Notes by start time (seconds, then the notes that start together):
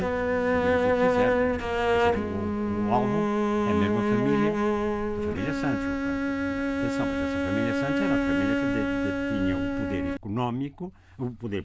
0.00 B3
1.59 A#3
2.14 G#3
5.36 C#4